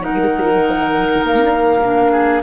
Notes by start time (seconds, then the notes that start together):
0.00 D#3 D#4 A#4 F#5
1.23 A#3 F5
1.83 D4
2.11 G#4